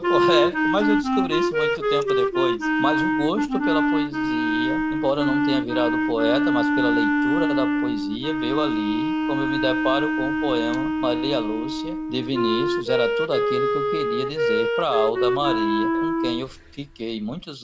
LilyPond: \new Staff \with { instrumentName = "clarinet" } { \time 4/4 \tempo 4 = 117 f'4 dis'8 d'8 c'8 f'8 ais'8 gis'8 | g'8 f'8 dis'4. d'16 c'16 d'4 | dis'2 d'4 dis'4 | d'1 |
dis'1~ | dis'1 | f'4 ais'4 gis'2 | ais'4 gis'8 fis'8 e'2 | }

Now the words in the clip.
poética, mas eu descobri isso muito tempo depois. Mas o gosto pela poesia, embora não tenha virado poeta, mas pela leitura da poesia, veio ali, como eu me deparo com o poema Maria Lúcia, de Vinícius, era tudo aquilo que eu queria dizer para Alda Maria, com quem eu fiquei muitos